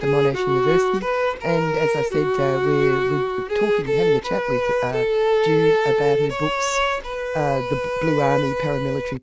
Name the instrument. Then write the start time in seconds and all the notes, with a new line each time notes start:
violin
0.00 G#4
0.34 F#4
1.01 B4
1.40 A#4
2.10 F#4
3.48 G#4
3.86 A4
4.23 B4
4.92 A4
6.29 C#5
7.03 B4